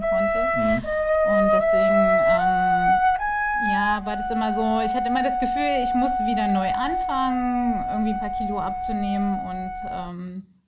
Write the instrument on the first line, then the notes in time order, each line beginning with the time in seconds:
flute
0.00 E5
0.83 D#5
1.60 E5
2.38 F#5
3.18 G#5
3.97 F#5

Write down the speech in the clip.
konnte. Hm. Und deswegen, ähm, ja, war das immer so, ich hatte immer das Gefühl, ich muss wieder neu anfangen, irgendwie ein paar Kilo abzunehmen und ähm,